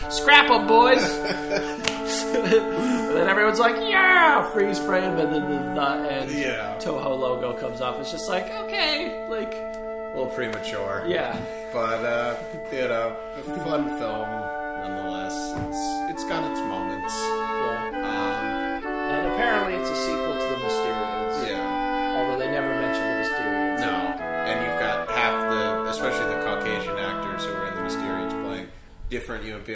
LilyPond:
<<
  \new Staff \with { instrumentName = "flute" } { \time 4/4 \tempo 4 = 67 fis''2 e''2~ | e''4 fis''2 e''4~ | e''1~ | e''2. fis''4~ |
fis''4. g''8 a''2 | g''4 fis''4 e''4 fis''4 | g''4 e''4 fis''4 e''8 d''8 | cis''4 b'2 a'4 | }
  \new Staff \with { instrumentName = "oboe" } { \time 4/4 a'1~ | a'1~ | a'1~ | a'1~ |
a'2. cis''4 | b'4 a'8 b'8 c''2 | b'4 a'2 gis'4 | e'4 fis'4 e'2 | }
  \new Staff \with { instrumentName = "clarinet" } { \time 4/4 d'2 cis'2~ | cis'4 d'2 cis'4~ | cis'1~ | cis'2. d'4~ |
d'2 e'4 a'4 | d'8 e'8 fis'4 g'4 a'4 | d'4 e'4 d'8 cis'8 b4 | a4. gis16 fis16 gis4 cis'4 | }
  \new Staff \with { instrumentName = "bassoon" } { \time 4/4 d2 a2~ | a4 d8 e8 fis8 d8 a4~ | a1~ | a2. d'4~ |
d'2 cis'4 a4 | b8 cis'8 d'4 c'4 a4 | b4 cis'4 d'4 e4 | a4 d4 e4 a,4 | }
>>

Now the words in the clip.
Scrap them, boys. and then everyone's like, yeah, freeze frame, and then the the and Yeah. Toho logo comes up. It's just like, okay, like, A little premature. yeah, But uh, you know, a fun film nonetheless. It's it's got its moments. yeah. Um, And apparently, it's a sequel to the Mysterians. yeah. Although they never mentioned the Mysterians. No. And you've got half the, especially the Caucasian actors who are in the Mysterians playing different UMP.